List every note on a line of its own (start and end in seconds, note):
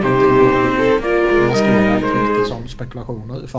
0.00 0.53 C3
0.00 0.99 D#4
0.00 0.75 G4
0.00 1.02 C5
0.53 0.98 C4
0.77 1.02 A4
0.98 1.23 A#3
0.98 1.53 F4
0.98 2.26 A#4
0.98 1.51 D5
1.30 1.53 G#3
1.52 2.00 G3
1.52 2.52 D#4
1.52 2.02 D#5
2.00 2.50 G#3
2.00 2.52 C5
2.26 2.51 G#4